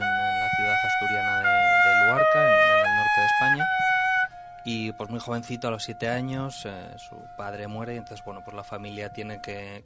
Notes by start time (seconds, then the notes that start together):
0.00 F#5
1.43 F5
2.16 D#5
2.84 G#5
3.58 F#5
4.28 F5